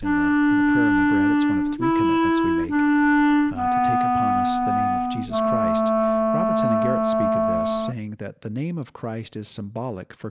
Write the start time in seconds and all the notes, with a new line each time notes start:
0.02 D4
1.78 E4
2.68 D4
3.53 B3
5.28 A3